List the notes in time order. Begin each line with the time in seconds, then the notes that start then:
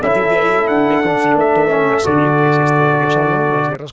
0.00 C#4 E4 A4 E5
0.67 D4 F#5
1.04 D4
1.35 A3 E5
1.68 C#4
2.02 D3 F#4 D5